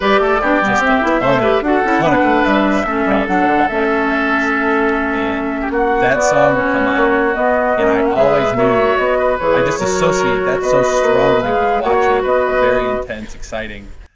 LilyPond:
<<
  \new Staff \with { instrumentName = "flute" } { \time 4/4 \tempo 4 = 147 d''2 e''2 | fis''2 e''2 | fis''4 e''2.~ | e''2 fis''4 d''4 |
cis''2 dis''4. e''16 fis''16 | e''2 dis''4 cis''4~ | cis''2 dis''2 | f''4 fis''4 dis''2 | }
  \new Staff \with { instrumentName = "oboe" } { \time 4/4 b'8 a'8 g'2 c''8 b'8 | a'4 b'2 a'4~ | a'1~ | a'4.~ a'16 g'16 fis'2~ |
fis'1 | b'4 cis''4. b'4. | ais'2 b'2~ | b'4 cis''4 b'2 | }
  \new Staff \with { instrumentName = "clarinet" } { \time 4/4 g'4 d'8 b8 c'8 e'8 a'8 g'8 | fis'8 e'8 d'2 cis'4 | d'4 cis'2.~ | cis'2. b4 |
cis'2 b4 cis'4 | gis'4 fis'2 gis'4 | fis'1 | gis'4 fis'2. | }
  \new Staff \with { instrumentName = "bassoon" } { \time 4/4 g8 a8 b8 g8 c'8 b8 a4 | d'8 cis'8 b8 a8 g4 a8 g8 | fis8 d8 a2.~ | a2 ais4 b4~ |
b4 ais4 b4 ais4 | gis4 ais4 b4 e4 | fis2 b4 ais4 | gis4 ais4 b2 | }
>>